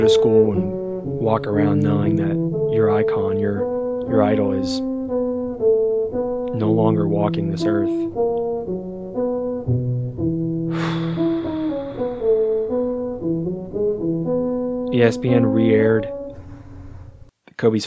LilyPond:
\new Staff \with { instrumentName = "tuba" } { \time 4/4 \tempo 4 = 118 a4 fis4 cis4 d4 | e4 a2 b4 | c'2 b4 a4 | b4 e2 e'4 |
ais4 fis4 b4 b,4 | e2 e'8 dis'8 cis'8 b8 | a4 b4 e8 fis8 gis8 e8 | b2 c'4 cis'4 | }